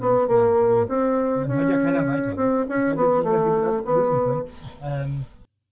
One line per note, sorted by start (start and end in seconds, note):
0.00 0.27 B3
0.27 0.86 A#3
0.88 1.47 C4
1.47 2.36 C#4
2.36 2.65 C4
2.68 2.95 C#4
2.95 3.23 B3
3.23 3.82 A3
3.85 4.44 B3